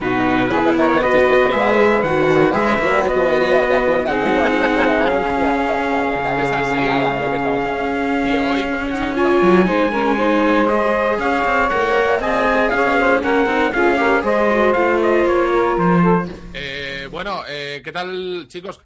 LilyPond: <<
  \new Staff \with { instrumentName = "trumpet" } { \time 4/4 \tempo 4 = 118 b'4. cis''8 dis''4 e''4 | fis''4 e''4 dis''2 | fis''2 f''2~ | f''1~ |
f''4. fis''8 gis''2~ | gis''4 dis''4 f''4 fis''4 | gis''4 f''4 fis''4 f''4 | dis''4 f''8 dis''8 cis''4 c''4 | }
  \new Staff \with { instrumentName = "saxophone" } { \time 4/4 fis'4 gis'8 ais'8 b'2~ | b'1 | gis'1~ | gis'1~ |
gis'2 cis''4 c''8 ais'8 | c''2 cis''2 | dis''4 cis''8 c''8 ais'4 gis'8 ais'8 | c''2~ c''8 ais'4 a'8 | }
  \new Staff \with { instrumentName = "viola" } { \time 4/4 dis'4 e'4 fis'4 gis'4 | fis'4 gis'8 fis'2~ fis'8 | dis'2 cis'2~ | cis'1~ |
cis'4. dis'8 f'4 dis'8 cis'8 | dis'4 gis'2 ais'4 | gis'2 cis'8 dis'8 f'8 g'8 | gis'8 fis'8 f'2. | }
  \new Staff \with { instrumentName = "cello" } { \time 4/4 b,4 b2 gis4 | dis4 gis8 ais8 b2 | c'2 cis'2 | cis2. cis'4~ |
cis'2~ cis'8 fis8 gis4~ | gis2 cis'8 c'8 ais4 | c'4 cis'4 ais8 c'8 cis'4 | gis4 a4 ais4 f4 | }
>>